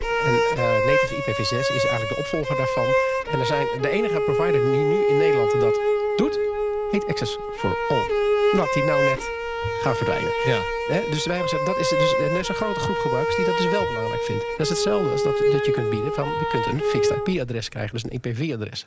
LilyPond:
\new Staff \with { instrumentName = "violin" } { \time 4/4 \tempo 4 = 111 ais'4 c''4 cis''2~ | cis''8 c''4. ais'4 gis'4~ | gis'1~ | gis'2 ais'4 gis'4 |
c''4 ais'2.~ | ais'4 c''2 ais'4~ | ais'2. gis'4~ | gis'2 ais'4 gis'4 | }